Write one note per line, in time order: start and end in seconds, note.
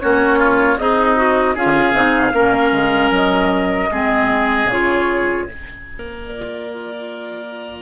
0.00 0.78 A#3
0.00 0.78 C#4
0.00 0.38 F#4
0.00 0.78 C#5
0.38 0.77 F4
0.78 1.55 C4
0.78 1.54 D#4
0.78 1.16 G#4
0.78 1.56 D#5
1.16 1.55 F#4
1.54 1.93 C#4
1.54 1.93 F4
1.54 2.32 G#4
1.54 3.13 F5
1.93 2.32 C4
1.93 2.32 D#4
2.33 2.71 A#3
2.33 3.88 C#4
2.33 3.90 A#4
2.71 3.10 G#3
3.10 3.88 F#3
3.10 4.70 D#5
3.91 4.65 G#3
3.91 4.69 C4
3.91 5.47 G#4
4.65 5.43 C#3
4.65 5.48 F4
4.65 5.48 C#5